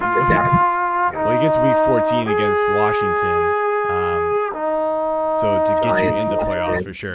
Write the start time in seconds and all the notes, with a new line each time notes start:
0.00 F4
1.13 D#4
2.25 G#4
4.53 D#4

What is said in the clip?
You, Dak, yeah. Well, he gets week 14 against Washington. Um, so to Giants, get you in the playoffs for sure.